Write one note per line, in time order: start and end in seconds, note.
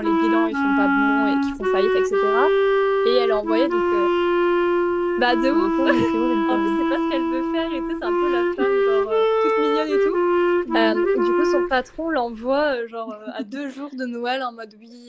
0.00 0.50 E4
0.50 1.55 C#4
1.60 2.09 F#4
2.09 3.41 G4
3.43 3.68 E4
3.68 5.26 F4
5.26 8.02 E4
8.02 8.55 F4
8.56 9.07 G4
9.07 9.86 A4
9.88 10.11 G4
10.11 10.64 F4
10.67 10.93 E4
10.93 11.05 F4
11.05 11.16 G4
11.16 11.69 F4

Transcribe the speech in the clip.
les bilans ils sont pas bons et qu'ils font faillite, etc. Et elle a envoyé donc. Euh, bah, de ouf! en plus, c'est pas ce qu'elle veut faire, et tu sais, c'est un peu la femme, genre, euh, toute mignonne et tout. Mhm. Euh, du coup, son patron l'envoie genre à deux jours de Noël en mode oui,